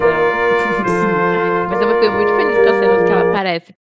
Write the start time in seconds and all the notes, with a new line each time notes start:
0.00 A#3 F4 A#4 D5
0.83 F3 A4 C5
1.68 A#3 A#4 D5
2.13 G#3
2.52 G3 A#3
2.95 F3 G#4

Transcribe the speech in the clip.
dela. Sim. Ai, mas eu fiquei muito feliz com as cenas que ela aparece.